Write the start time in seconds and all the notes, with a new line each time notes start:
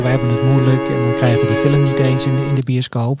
0.00 C#3 E4 G#4 C#5